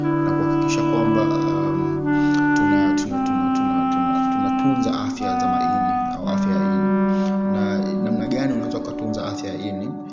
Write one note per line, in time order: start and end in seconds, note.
0.00 2.02 E4
2.02 3.05 D4
3.08 5.14 C4
5.16 6.18 B3
6.18 8.25 G3